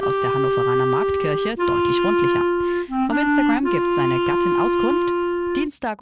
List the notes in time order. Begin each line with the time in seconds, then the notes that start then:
0.00 G4
1.57 F4
2.87 C4
3.08 D4
3.62 F4